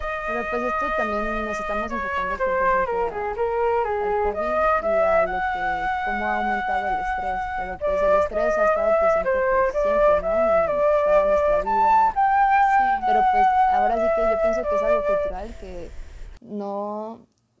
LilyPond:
\new Staff \with { instrumentName = "flute" } { \time 4/4 \tempo 4 = 125 dis''1 | cis''4 c''4 ais'8 gis'8 ais'4 | gis'4 dis''4 e''4 fis''4~ | fis''1~ |
fis''16 d''4 dis''4 e''4 c''8.~ | c''16 d''4 e''4 d''4.~ d''16~ | d''16 a''4 g''4.~ g''16 fis''4~ | fis''4 e''4. d''4. | }